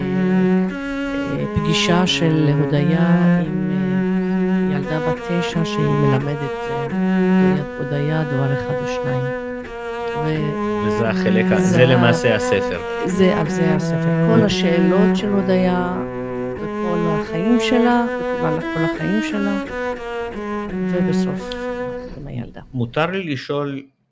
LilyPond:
\new Staff \with { instrumentName = "cello" } { \time 4/4 \tempo 4 = 87 fis4 cis'4 gis4 cis4 | f4 fis2 b8 ais8 | gis4 ais4 fis4 b4~ | b2 ais4 gis4 |
fis4 b4. ais8 gis8 fis8 | e4 fis4 b,2 | gis4 a4 b4 e'8 dis'8 | cis'8 b8 ais8 gis8 fis4 b4 | }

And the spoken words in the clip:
בפגישה של הודיה עם ילדה בת תשע שהיא מלמדת את הודיה דבר אחד או שניים. ו... וזה החלק, זה, זה למעשה הספר. זה, על זה הספר. כל השאלות של הודיה בכל החיים שלה, במהלך כל החיים שלה, ובסוף עם, עם הילדה. מותר לי לשאול